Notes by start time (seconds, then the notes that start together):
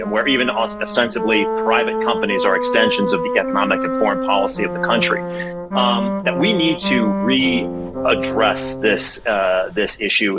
0.00 G#3
1.14 A3
2.26 B3
3.39 C4
4.54 F3
5.70 G3
6.22 F3
6.81 G3
7.37 F2
7.92 C3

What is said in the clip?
and where even ostensibly private companies are extensions of the economic and foreign policy of the country. Um, that we need to readdress this uh, this issue